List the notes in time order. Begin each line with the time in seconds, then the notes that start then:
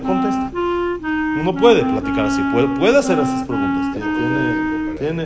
0.00 C4
0.52 F4
0.99 D#4
1.51 C#4
1.76 C4
2.00 C#4
3.00 C4
3.46 C#4
3.98 D#4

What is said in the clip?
contesta. Uno puede platicar así, puede, puede hacer esas preguntas. ¿Y a poco te da Tiene,